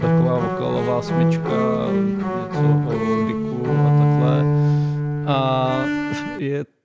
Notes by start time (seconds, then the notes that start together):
0.00 E3
0.39 F#3
0.75 G#3
1.09 E3
1.48 A3
1.84 G3
2.22 F#3
2.54 D3
2.92 A3
3.65 D3
5.67 D4